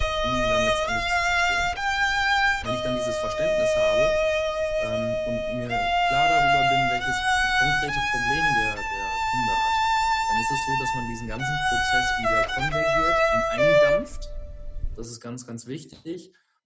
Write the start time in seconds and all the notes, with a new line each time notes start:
0.00 D#5
0.87 F5
1.75 G5
2.65 D#5
5.69 F5
7.00 F#5
7.88 G#5
8.76 A5
11.38 F#5
12.23 E5
12.48 F#5
12.59 G5
12.71 E5
13.57 D5